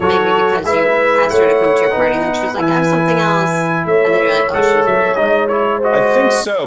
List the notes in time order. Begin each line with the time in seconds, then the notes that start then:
0.00 F#3 F#4 A4 C#5
0.64 G#3 E4 B4 E5
1.29 A3 C#5 F#5
1.90 D#4 B4
1.96 B3
2.57 E3 E4 G#5
3.85 A3 C#5 E5
4.53 G#3 A4 F#5
4.85 F#3 E5
5.15 G#3 D#4 D#5
5.48 E4 C#5
5.77 F#4 C5 D#5